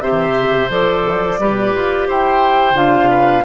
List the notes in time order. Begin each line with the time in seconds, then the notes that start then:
0.00 C3 G4 C5 E5
0.69 F3 A4 D5
1.39 G3 G4 B4
1.75 F4
2.07 E4 C5 G5
2.74 D4 F4 F5
3.09 B4